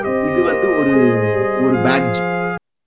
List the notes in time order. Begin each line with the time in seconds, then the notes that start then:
0.00 C4 G4 C5 D#5
0.44 A#3
0.90 G#3 G#4
1.32 G3
1.73 F3 F5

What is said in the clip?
இது வந்து ஒரு ஒரு பேட்ஜ்